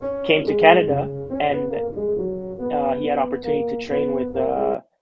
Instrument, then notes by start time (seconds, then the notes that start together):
tuba
0.01 C#4
0.45 G#3
0.88 C#3
1.30 C#4
1.51 B3
1.70 A#3
1.95 G#3
2.17 F#3
2.58 B3
3.44 A#3
3.90 B3
4.33 A#3
4.55 G#3